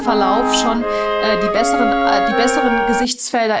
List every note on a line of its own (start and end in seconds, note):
0.00 1.54 G#3
0.00 0.76 C4
0.00 0.80 D#4
0.00 0.76 G#4
0.78 2.30 G#4
0.78 1.51 C5
0.78 1.54 D#5
1.51 2.29 C#4
1.51 3.03 C#5
1.51 2.29 F5
2.29 2.66 C4
2.29 3.05 A#4
2.29 3.05 G5
2.66 3.04 A#3